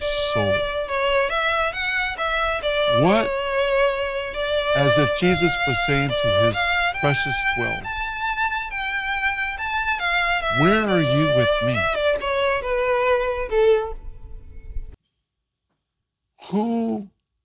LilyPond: \new Staff \with { instrumentName = "violin" } { \time 4/4 \tempo 4 = 138 d''2 cis''4 e''4 | fis''4 e''4 d''4 cis''4~ | cis''2 d''2 | f''2 d''4 f''4 |
g''2 a''2 | g''2 a''4 f''4 | e''4 d''2 e''8 d''8 | cis''4 b'2 a'4 | }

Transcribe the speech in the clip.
soul. What, as if Jesus was saying to his precious 12, where are you with me? Who